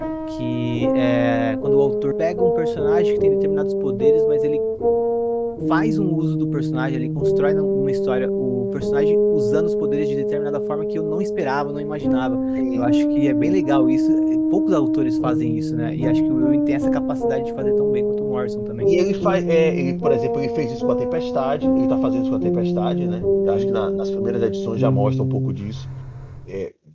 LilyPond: \new Staff \with { instrumentName = "tuba" } { \time 4/4 \tempo 4 = 75 dis'4 c'4 gis4 ais8 gis8 | g4 a4 ais4 dis4~ | dis4 g2 gis4~ | gis2. c'4 |
d'4 dis'2 dis4 | dis'8 d'8 c'8 ais8 gis4. g8 | f4 ais4 b4 c'4 | f4 g2 c4 | }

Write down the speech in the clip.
que é quando o autor pega um personagem que tem determinados poderes, mas ele faz um uso do personagem, ele constrói numa história o personagem usando os poderes de determinada forma que eu não esperava, não imaginava. Sim. Eu acho que é bem Sim. legal isso. Poucos autores fazem isso, né? E acho que o Ewing tem essa capacidade de fazer tão bem quanto o Morrison também. E ele faz, é, ele, por exemplo, ele fez isso com a Tempestade, ele tá fazendo isso com a Tempestade, né? Eu acho que na, nas primeiras edições já mostra um pouco disso. É,